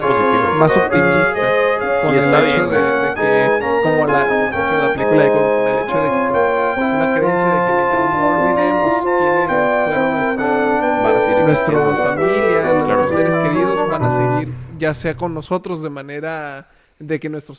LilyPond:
<<
  \new Staff \with { instrumentName = "trumpet" } { \time 4/4 \tempo 4 = 133 cis''4. dis''8 f''4 dis''4 | f''2 fis''4 gis''4 | ais''4 gis''4 g''4 gis''4~ | gis''2 g''2 |
a''2. ais''4 | a''4 g''2 fis''4 | g''2 fis''4 e''4 | d''8 cis''8 d''4 cis''4 b'4 | }
  \new Staff \with { instrumentName = "horn" } { \time 4/4 gis'4 ais'8 c''8 cis''4 c''4 | cis''2. b'4 | ais'4 gis'4 ais'4 c''4~ | c''4 cis''2 c''4~ |
c''2 d''2 | c''4 d''4 c''8 ais'8 a'4 | b'2 a'8 d''8 b'4~ | b'2 ais'4 fis'4 | }
  \new Staff \with { instrumentName = "trombone" } { \time 4/4 f'4. fis'8 gis'2~ | gis'2 cis'4 dis'4 | cis'8 dis'8 f'8 dis'8 cis'4 dis'4~ | dis'4 f'2 e'4 |
f'1~ | f'2 e'4 d'4~ | d'4. e'8 fis'4 g'4 | fis'4 g'8 e'8 cis'8 d'16 e'16 d'4 | }
  \new Staff \with { instrumentName = "tuba" } { \time 4/4 cis'8 c'8 ais4 f8 fis8 gis4 | cis'4 b4 ais4 gis4 | ais8 b8 cis'8 c'8 ais4 gis4~ | gis4 cis'8 c'8 ais4 c'4 |
f4 f'8 e'8 d'8 c'8 d'8 e'8 | f'4 b4 c'2 | b8 a8 b8 cis'8 d'8 b8 g8 a8 | b4 e4 fis4 b,4 | }
>>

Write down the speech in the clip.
más positiva, más optimista. Con el hecho de, que, como la, como menciona la película de Coco, con el hecho de que como una creencia de que mientras no olvidemos quiénes fueron nuestras van a seguir nuestras familias, nuestros seres queridos van a seguir ya sea con nosotros de manera de que nuestros